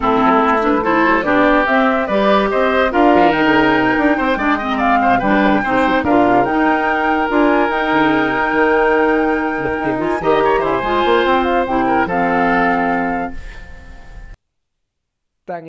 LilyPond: <<
  \new Staff \with { instrumentName = "flute" } { \time 4/4 \tempo 4 = 144 a'4. b'8 c''4 d''4 | e''4 d''4 dis''4 f''4 | g''2.~ g''16 ais''16 f''8~ | f''8 g''2 f''4 g''8~ |
g''4. gis''4 g''4.~ | g''1 | gis''8 ais''4 gis''4. g''8 f''8 | g''4 f''2. | }
  \new Staff \with { instrumentName = "oboe" } { \time 4/4 e'2 a'4 g'4~ | g'4 b'4 c''4 ais'4~ | ais'2 c''8 d''8 dis''8 d''8 | c''8 b'4 c''4 ais'4.~ |
ais'1~ | ais'1~ | ais'8 dis''8 cis''8 c''2~ c''8~ | c''8 ais'8 a'2. | }
  \new Staff \with { instrumentName = "clarinet" } { \time 4/4 c'4. d'8 e'4 d'4 | c'4 g'2 f'4 | dis'2~ dis'8 d'8 c'4~ | c'8 d'4 dis'4 f'4 dis'8~ |
dis'4. f'4 dis'4.~ | dis'1 | f'8 g'4. f'2 | e'4 c'2. | }
  \new Staff \with { instrumentName = "bassoon" } { \time 4/4 a2. b4 | c'4 g4 c'4 d'4 | dis'4. d'8 c'8 gis4.~ | gis8 g4 c'4 d'4 dis'8~ |
dis'4. d'4 dis'4.~ | dis'8 dis2. dis'8~ | dis'8 dis4 e'8 gis8 ais8 c'4 | c4 f2. | }
>>